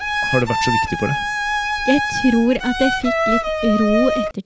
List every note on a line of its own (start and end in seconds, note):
0.00 0.43 G#5
0.46 0.86 A5
0.86 2.58 G#5
2.59 3.02 F#5
3.04 3.43 E5
3.43 4.29 D#5